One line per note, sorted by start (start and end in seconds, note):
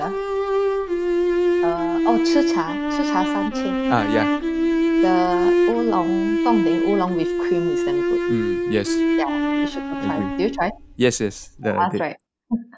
0.00 0.87 G4
0.87 1.76 F4
1.77 2.65 E4
2.66 3.51 D4
3.51 3.95 C4
3.97 4.41 D4
4.41 5.29 E4
5.29 5.73 F4
5.74 7.07 E4
7.07 8.84 F4
8.85 9.26 E4
9.26 9.70 D4
9.71 10.59 C#4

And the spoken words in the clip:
Ah? Uh oh, Chu Cha. Chu Cha San Qian. Ah, yeah. The oolong, dongding oolong with cream is damn good. Mm, yes. Yeah. You should go try. Agree. Do you try? Yes, yes. That's right.